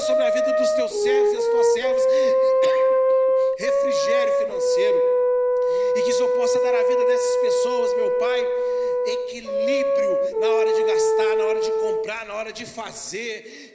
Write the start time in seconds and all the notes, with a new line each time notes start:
0.00 D#5
0.91 G#4
1.35 A#4
1.81 C5
3.60 C#5
4.49 B4
9.44 C#5
10.32 A4